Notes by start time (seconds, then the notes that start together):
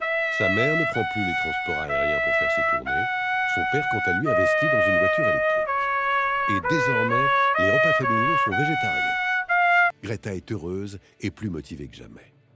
0.00 E5
0.93 F#5
1.88 E5
2.85 F#5
4.24 D#5
5.66 C#5
6.63 B4
7.09 C#5
7.54 D#5
8.02 C#5
8.51 F#5
9.48 F5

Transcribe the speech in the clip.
Sa mère ne prend plus les transports aériens pour faire ses tournées. Son père, quant à lui, investit dans une voiture électrique. Et désormais, les repas familiaux sont végétariens. Greta est heureuse et plus motivée que jamais.